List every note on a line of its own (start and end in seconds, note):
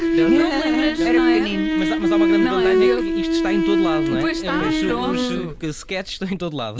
0.00 0.49 E4
0.49 0.96 D#4
0.96 1.46 E4
1.52 2.00 D#4
2.00 2.50 E4
2.50 2.96 F#4
2.96 4.45 E4
4.46 4.96 D#4
4.98 5.48 B3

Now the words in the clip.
Não, não, não te lembras? Era não é? pequenino. Mas, mas há uma grande não, vantagem é que isto está em todo lado, não é? Pois está, os, pronto. Os sketches estão em todo lado.